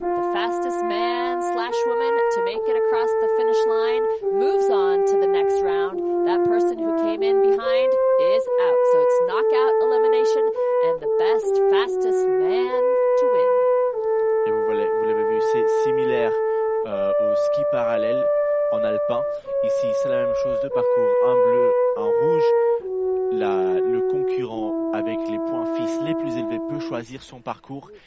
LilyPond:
\new Staff \with { instrumentName = "horn" } { \time 4/4 \tempo 4 = 71 f'2 ais'4 a'4~ | a'4 g'2 f'4 | e'8 g'8 c''4 b'4 a'4~ | a'8 b'8 a'8 g'8 fis'4 b'4~ |
b'8 a'2.~ a'8 | d''2. cis''4~ | cis''8 b'4. ais'4 fis'4~ | fis'4 e'2. | }